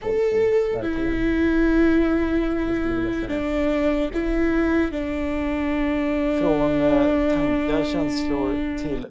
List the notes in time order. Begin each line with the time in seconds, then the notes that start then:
0.01 A4
0.81 E4
3.28 D4
4.13 E4
4.91 D4